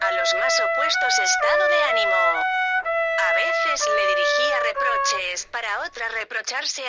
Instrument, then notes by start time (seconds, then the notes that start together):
trumpet
0.00 E5
0.93 F#5
1.40 D5
1.87 E5
2.34 F#5
2.84 E5
3.79 D5
4.75 C#5